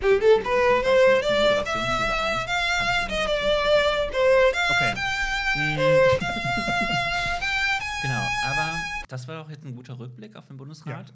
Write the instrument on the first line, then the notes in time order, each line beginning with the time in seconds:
violin
0.01 G4
0.20 A4
0.44 B4
0.82 C5
1.22 D5
1.65 E5
2.46 F5
3.08 D#5
3.27 D5
4.12 C5
4.53 F5
4.95 G5
5.76 C5
6.20 F5
7.40 G5
7.80 G#5